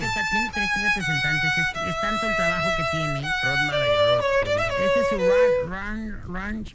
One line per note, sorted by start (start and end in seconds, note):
0.00 0.49 A5
0.53 1.00 G#5
1.00 1.73 F#5
1.74 3.21 E5
3.22 3.72 F#5
3.72 4.20 D5
4.20 4.45 C#5
4.45 4.57 D5
4.58 4.69 E5
4.69 5.18 C#5
5.18 5.67 B4